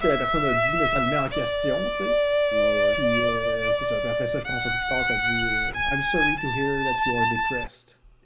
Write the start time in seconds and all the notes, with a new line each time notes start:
0.00 E5
1.31 D5
4.44 F#5
5.74 G#5
6.37 A5